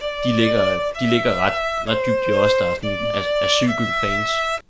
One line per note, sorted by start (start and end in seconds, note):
0.00 0.92 D5
0.94 1.86 E5
1.86 2.79 C5
2.82 3.68 D5
3.68 4.60 E5